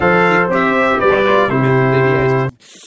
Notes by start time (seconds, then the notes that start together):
0.00 F3 A4 C5 F5
0.48 C4 G4 E5
0.98 G3 B4 D5
1.26 F4
1.49 C3 E4 G4 C5